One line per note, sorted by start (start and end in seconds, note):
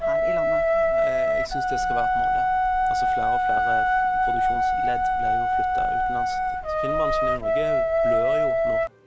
0.00 1.48 E5
1.48 6.63 F#5
6.63 7.37 D#5
7.41 8.87 E5